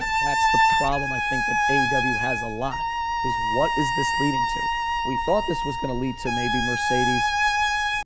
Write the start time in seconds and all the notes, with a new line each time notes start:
0.00 A5
0.92 G#5
2.71 A#5
6.26 G#5